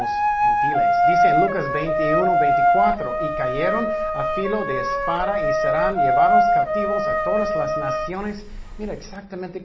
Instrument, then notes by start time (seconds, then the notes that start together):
flute
0.00 G#5
0.73 F5
1.47 C#5
1.85 D#5
2.21 F5
2.96 D#5
4.43 C#5
5.19 D#5
5.94 F5
6.64 D#5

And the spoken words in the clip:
los gentiles. Dice en Lucas 21, 24, y cayeron a filo de espada y serán llevados cautivos a todas las naciones Mira exactamente